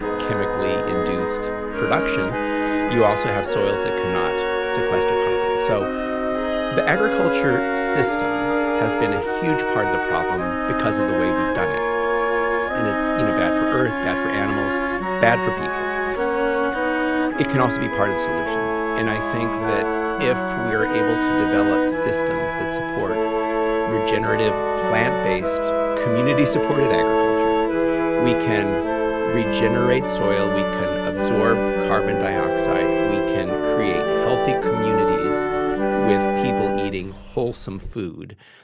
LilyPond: <<
  \new Staff \with { instrumentName = "clarinet" } { \time 4/4 \tempo 4 = 52 gis'4. ais'8 b'4 cis''4~ | cis''4 dis''4 f''2 | fis''4 gis''2.~ | gis''4 ais''8 gis''8 fis''4 gis''4~ |
gis''4 fis''2 gis''4 | cis''4 d''4 e''8 d''8 cis''4 | b'4 c''4 d''4 b'4 | c''4 d''4 a'4 b'4 | }
  \new Staff \with { instrumentName = "flute" } { \time 4/4 dis'2 gis'4 cis'4 | ais'4 dis'4 b'8 ais'4.~ | ais'4 dis''8 c''8 cis''4 dis''4 | cis''2. gis'4 |
cis''2 b'2 | a'2 b'4 a'4 | gis'4 a'2 g'4~ | g'4 fis'8 g'8 a'8 fis'8 g'4 | }
  \new Staff \with { instrumentName = "cello" } { \time 4/4 b4. cis'8 dis'8 f'8 fis'4~ | fis'4. gis'4 fis'8 gis'4 | fis'4 dis'4 f'4 dis'4 | f'4 fis'4 cis'8 dis'8 e'4~ |
e'2 dis'4 e'4~ | e'4 fis'4 e'2~ | e'2 d'2 | e'4 a4 d'2 | }
  \new Staff \with { instrumentName = "bassoon" } { \time 4/4 gis,4 gis2 ais4~ | ais4 c'4 cis'4 d'4 | dis'4 c'4 ais4 c'4 | cis'4 fis8 gis8 ais8 b8 cis'8 b8 |
a8 gis8 a8 fis8 b4 e4 | a4 gis8 fis8 gis4 a4 | e4 a8 g8 fis4 g8 fis8 | e4 d8 e8 fis8 d8 g4 | }
>>